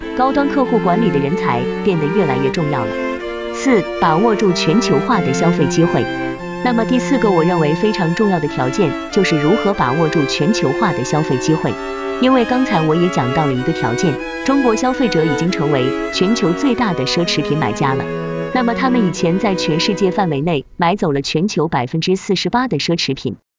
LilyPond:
<<
  \new Staff \with { instrumentName = "violin" } { \time 4/4 \tempo 4 = 94 a'2. ais'4 | c''4 d''2 e''4 | f''8. g''4~ g''16 a''2~ | a''2~ a''16 f''4 g''8.~ |
g''16 a''2. gis''8.~ | gis''16 e''4 fis''4 gis''4 fis''8.~ | fis''16 e''2 dis''4.~ dis''16 | cis''2 b'2 | }
  \new Staff \with { instrumentName = "violin" } { \time 4/4 e'4 f'4 a'4 g'4 | f'2 ais'2 | a'8. ais'16 c''2.~ | c''4~ c''16 e''4 d''4 c''8.~ |
c''2~ c''16 e''4 dis''8.~ | dis''16 cis''4 b'2~ b'8 a'16~ | a'16 gis'4 fis'4.~ fis'16 gis'4~ | gis'4 fis'8 e'8 dis'2 | }
  \new Staff \with { instrumentName = "viola" } { \time 4/4 c'2 d'2 | c'4 ais4 f'4 g'4 | c'8 f'4 e'8 f'2~ | f'4~ f'16 e'4 a'4 g'8.~ |
g'16 f'4 fis'4 g'4 dis'8.~ | dis'16 gis'4 fis'4 e'4 dis'8.~ | dis'16 e'4 cis'4 b4.~ b16~ | b4 ais4 fis2 | }
  \new Staff \with { instrumentName = "cello" } { \time 4/4 a8 g8 f4 fis4 g4 | a4 ais4. a8 g4 | f4 c4 f2~ | f16 f'4 cis'4 d'4 e'8.~ |
e'16 f'4 dis'4 cis'4 c'8.~ | c'16 cis'4 dis'4 e'4 b8.~ | b16 cis'4 ais4 b8. gis4 | e4 fis4 b,2 | }
>>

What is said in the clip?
高端客户管理的人才变得越来越重要了。四、把握住全球化的消费机会。那么第四个我认为非常重要的条件就是如何把握住全球化的消费机会。因为刚才我也讲到了一个条件，中国消费者已经成为全球最大的奢侈品买家了。那么他们以前在全世界范围内买走了全球百分之四十八的奢侈品，